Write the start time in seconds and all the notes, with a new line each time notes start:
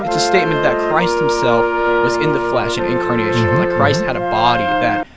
0.00 A3 F5
0.06 F4 C5
0.51 D#5
0.96 A#3 A#4 D5
1.84 A#2
2.76 F3 A4 C5
4.13 C5 F5
4.62 D#4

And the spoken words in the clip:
It's a statement that Christ Himself was in the flesh and incarnational. Mm-hmm, that Christ mm-hmm. had a body. That